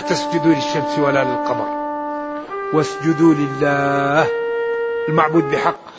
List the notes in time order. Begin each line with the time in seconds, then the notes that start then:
0.00 D4
2.49 G4
4.14 A#4
5.33 G#4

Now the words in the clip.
تسجدوا للشمس ولا للقمر. واسجدوا لله المعبود بحق